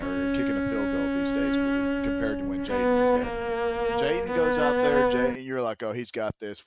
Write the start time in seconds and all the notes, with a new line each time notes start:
0.00 C#4
2.69 B3
3.22 A#3
4.27 B3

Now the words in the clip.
or, kicking a field goal these days compared to when Jaden was there. Jaden goes out there, Jay, and you're like, oh, he's got this.